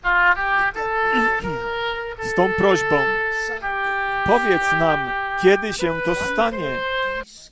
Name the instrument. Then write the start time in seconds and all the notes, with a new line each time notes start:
oboe
0.03 F4
0.35 G4
0.74 A4
1.43 A#4
2.18 A4
3.61 G4
5.79 B4
6.51 C5